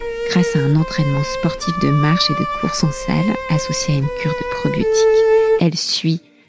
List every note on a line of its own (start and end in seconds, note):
0.00 0.77 A#4
0.79 1.59 C5
1.60 2.80 D5
2.80 4.00 C5
4.01 4.80 B4
4.80 5.60 A4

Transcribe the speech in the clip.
grâce à un entraînement sportif de marche et de course en salle associé à une cure de probiotiques. Elle suit